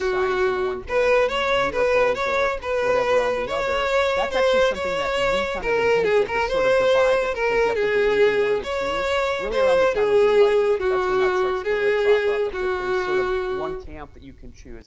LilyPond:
\new Staff \with { instrumentName = "violin" } { \time 4/4 \tempo 4 = 139 fis'2 b'4 cis''4 | b'4 cis''4 b'2 | cis''2 c''4 cis''4~ | cis''4 ais'4 gis'8 ais'8 c''4~ |
c''4 ais'4 gis'2 | cis''2 c''4 gis'4~ | gis'4 fis'2 gis'4~ | gis'4 fis'2. | }